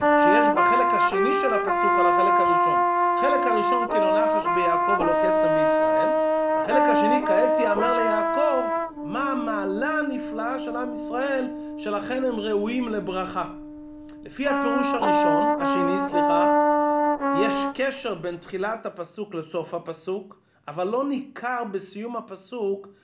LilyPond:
\new Staff \with { instrumentName = "trombone" } { \time 4/4 \tempo 4 = 108 d'4 f'4 g'4 f'4~ | f'2. dis'4 | f'4 dis'2. | d'4 dis'4 e'2 |
d'1~ | d'1~ | d'2 cis'4 d'4 | cis'4 d'2 cis'4 | }